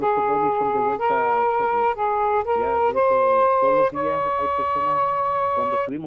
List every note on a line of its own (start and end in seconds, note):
0.00 0.98 G#4
0.98 1.94 A#4
1.94 2.44 G#4
2.44 2.93 A#4
2.93 3.91 C5
3.92 5.89 C#5